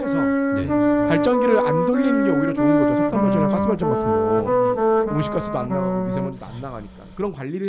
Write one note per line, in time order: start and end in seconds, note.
0.00 0.63 C#4
0.67 1.30 D4
1.30 1.91 B3
1.91 2.54 C#4
2.55 3.12 D4
3.12 3.75 G3
3.80 4.43 A3
4.44 4.75 B3
4.75 5.04 A3
5.04 5.68 G#3
5.68 6.31 F#3